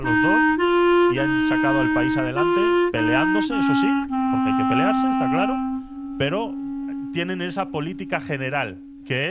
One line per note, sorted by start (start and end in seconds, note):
0.03 0.57 D#4
0.57 1.14 F4
1.14 2.30 D#4
2.34 2.92 F4
2.92 3.47 D#4
3.47 4.06 C#4
4.08 5.82 C4
5.82 9.17 C#4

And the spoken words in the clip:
los dos, y han sacado al país adelante, peleándose, eso sí, porque hay que pelearse, está claro, pero tienen esa política general, que